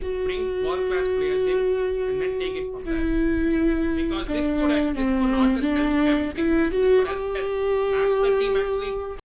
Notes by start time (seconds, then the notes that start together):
0.02 F#4
2.84 E4
4.27 D4
4.95 C4
5.61 D4
6.37 E4
6.71 F#4
7.06 G4